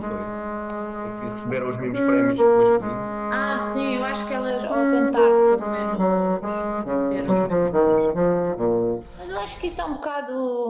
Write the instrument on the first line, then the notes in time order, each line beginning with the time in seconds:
bassoon
0.00 G#3
1.91 C#4
2.37 A#3
2.80 G#3
4.69 C#4
5.14 A#3
5.59 G#3
5.97 F#3
6.41 G#3
6.84 C#3
7.27 F#3
7.49 F3
7.72 D#3
8.14 F3
8.56 A#2